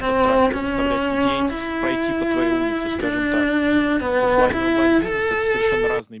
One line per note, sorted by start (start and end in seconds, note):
0.00 0.50 C4
0.53 1.49 C#4
1.49 2.99 E4
3.01 4.00 D4
4.00 4.50 B3
4.52 5.01 E4
5.01 6.00 A4